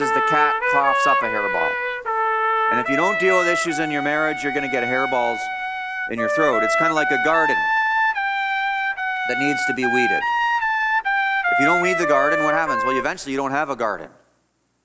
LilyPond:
\new Staff \with { instrumentName = "trumpet" } { \time 4/4 \tempo 4 = 147 a'4. b'8 cis''4 b'4~ | b'4 a'2 e''4~ | e''4 fis''2.~ | fis''2. d''4 |
e''4 fis''4 a''2 | g''2 fis''2 | g''4 ais''4 a''4 g''4 | f''4 e''8 d''4. c''4 | }